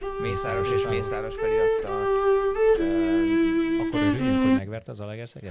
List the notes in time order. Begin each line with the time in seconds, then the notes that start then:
0.01 G4
1.37 A4
1.87 G4
2.55 A4
2.77 E4
3.92 D4
4.19 C4